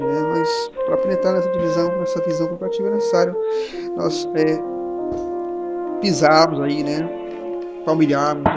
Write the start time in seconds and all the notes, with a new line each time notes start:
0.00 A#4
0.75 C5
2.61 A#4
3.31 A4
3.72 F4